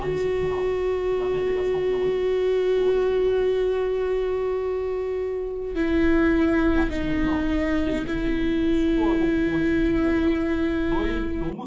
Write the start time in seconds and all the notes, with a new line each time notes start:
0.00 F#4
5.75 E4
6.90 D#4
8.06 E4